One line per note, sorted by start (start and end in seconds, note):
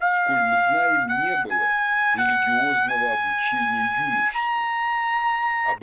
0.00 1.08 F5
1.08 1.44 F#5
1.49 2.17 G#5
2.17 2.88 F#5
2.88 4.32 G#5
4.33 5.78 A#5